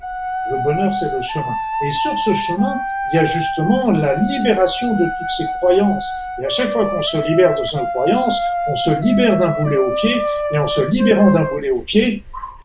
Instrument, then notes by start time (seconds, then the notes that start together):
flute
0.00 F#5
1.27 A5
2.57 G5
3.87 F#5
6.44 D5
7.06 E5
7.73 F5
9.01 E5
9.64 D5
10.98 C5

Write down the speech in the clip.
Le bonheur, c'est le chemin. Et sur ce chemin, il y a justement la libération de toutes ces croyances. Et à chaque fois qu'on se libère de ces croyances, on se libère d'un boulet au pied, et en se libérant d'un boulet au pied,